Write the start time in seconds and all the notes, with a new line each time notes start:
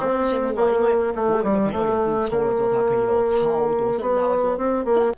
0.00 C4
0.56 A#3
1.15 A3
1.43 G3
1.72 A3
2.30 A#3
4.00 B3
4.57 C4
4.84 A#3